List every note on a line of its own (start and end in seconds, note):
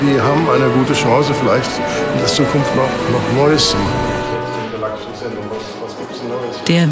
0.00 0.23 F#3
0.00 0.45 F#4
0.00 1.70 A4
0.00 0.24 C#5
0.23 0.44 G3
0.23 0.42 D5
0.42 0.89 A3
0.42 0.88 E4
0.42 0.85 C#5
0.89 1.30 D3
0.89 1.51 D4
0.89 2.16 F#5
1.30 1.51 D4
1.51 1.72 C#4
1.51 1.72 E4
1.72 1.92 B3
1.72 1.94 D4
1.72 2.36 D5
1.92 2.13 A3
1.92 2.15 C#4
2.13 2.35 G#3
2.13 2.36 B3
2.13 2.58 E5
2.36 2.57 A#3
2.36 2.56 C#4
2.36 2.78 C#5
2.56 2.97 B3
2.56 2.77 D4
2.56 3.00 D5
2.77 2.98 F#4
2.77 3.42 B4
2.97 3.39 E3
2.97 3.20 G4
2.97 3.22 C#5
3.22 3.40 C#4
3.22 3.33 D5
3.33 3.43 E5
3.40 3.85 F#3
3.40 3.62 F#4
3.40 3.85 A#4
3.40 3.83 C#5
3.64 3.85 E4
3.83 4.71 B2
3.83 4.72 D4
3.83 4.70 F#4
3.83 4.68 B4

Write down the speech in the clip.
die haben eine gute Chance, vielleicht in der Zukunft noch, noch Neues zu machen. Der